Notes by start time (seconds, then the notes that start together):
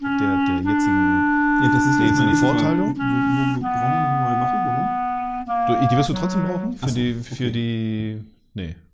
0.00 C#4
0.62 D4
2.95 C#4
3.61 B3
5.46 A#3
6.10 F#3